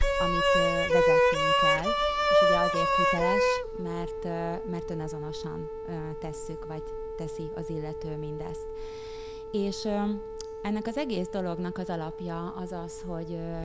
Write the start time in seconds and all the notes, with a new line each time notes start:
0.01 C#5
0.89 B4
1.33 C#5
1.84 D5
2.73 C#5
3.18 B4
3.62 A4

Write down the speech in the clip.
amit vezetnünk kell. És ugye azért hiteles, mert, mert önazonosan tesszük, vagy teszi az illető mindezt. És ennek az egész dolognak az alapja az az, hogy,